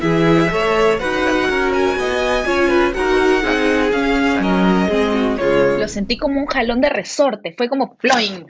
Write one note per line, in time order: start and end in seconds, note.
0.00 0.50 E3
0.00 0.49 E4
0.00 0.51 G#4
0.00 0.98 E5
0.50 1.01 A3
0.50 0.98 A4
0.50 0.99 C#5
0.98 1.49 D#4
0.98 2.44 F#4
0.98 1.48 B4
0.98 1.71 F#5
1.49 1.96 C#4
1.49 1.98 A#4
1.73 2.93 G#5
1.96 2.45 B3
1.96 2.46 D#5
2.44 2.95 C#4
2.44 2.93 F4
2.44 2.68 C#5
2.68 2.93 B4
2.93 3.43 D#4
2.93 3.42 F#4
2.93 3.42 A#4
2.93 3.90 F#5
3.42 3.92 C4
3.42 3.91 D#4
3.42 4.40 G#4
3.92 4.39 C#4
3.92 4.89 C#4
3.92 4.41 F5
4.39 4.87 F#3
4.39 4.88 A#4
4.39 5.37 D#5
4.88 5.38 G#3
4.88 5.38 C4
4.88 5.12 G#4
5.13 5.37 F#4
5.37 5.89 C#3
5.37 5.89 G#3
5.37 5.88 F4
5.37 5.86 C#5